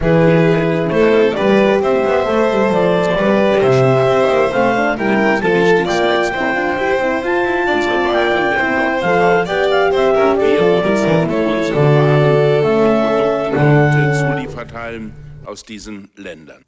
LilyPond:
<<
  \new Staff \with { instrumentName = "clarinet" } { \time 4/4 \tempo 4 = 133 b'2 c''4 d''4 | e''2 d''2 | e''2 f''4 g''4 | a''4 g''2. |
a''2 g''2 | f''4 g''8 f''8 e''4 d''4~ | d''4 cis''4 d''2 | e''2 fis''2 | }
  \new Staff \with { instrumentName = "violin" } { \time 4/4 gis'2 a'4 b'4 | c''2. b'4 | c''2. ais'4 | a'4 d''4 c''2~ |
c''4 d''2 c''4~ | c''4 d''4 c''8 ais'8 a'4 | ais'4 a'2.~ | a'1 | }
  \new Staff \with { instrumentName = "horn" } { \time 4/4 e'2. g'4~ | g'4 a'2 g'4~ | g'2 c'8 d'8 e'4 | f'2 e'8 f'8 g'8 e'8 |
f'2. e'4 | a'4 g'2~ g'8 f'8 | e'2 fis'2 | cis'2 d'4 cis'4 | }
  \new Staff \with { instrumentName = "double bass" } { \time 4/4 e2 a4 g4 | c'8 b8 a8 g8 f4 g4 | c4 c'8 ais8 a4 g4 | f4 ais4 c'8 d'8 e'8 c'8 |
f'8 e'8 d'8 c'8 ais4 c'4 | f4 b4 c'8 cis'8 d'8 f8 | g8 e8 a4 d2 | a2 d2 | }
>>